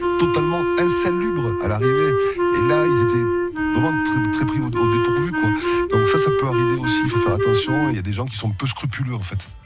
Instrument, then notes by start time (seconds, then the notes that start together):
clarinet
0.00 F4
1.79 G4
2.34 F4
3.52 D#4
4.72 F4
5.29 D#4
5.60 F4
5.88 G4
6.49 F4
6.79 D#4
7.09 F4
7.36 G4
7.63 D#4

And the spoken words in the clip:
totalement insalubre à l'arrivée. Et là, ils étaient vraiment très, très pris au, dépourvu, quoi. Donc ça, ça peut arriver aussi. Il faut faire attention. Il y a des gens qui sont peu scrupuleux, en fait.